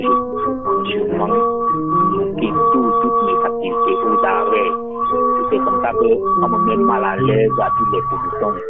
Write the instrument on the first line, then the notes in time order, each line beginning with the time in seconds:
tuba
0.00 B3
0.44 C4
0.65 G3
0.87 G#3
1.09 F3
1.27 A#3
1.70 D#3
1.91 F3
2.16 G3
2.32 D#3
2.55 A#3
5.10 B3
5.50 C4
5.69 B3
5.92 A3
6.13 G3
6.35 F3
6.73 G3
7.17 C3